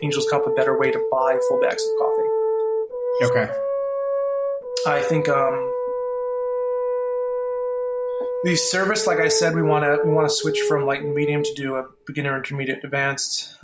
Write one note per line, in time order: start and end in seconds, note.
0.00 1.15 A4
1.17 1.73 B4
1.73 2.88 A4
2.90 3.46 B4
3.46 4.61 C#5
4.62 8.94 B4
8.95 9.52 A4
9.52 9.80 G#4
9.80 10.37 A4
10.37 10.95 G#4
11.00 11.57 A4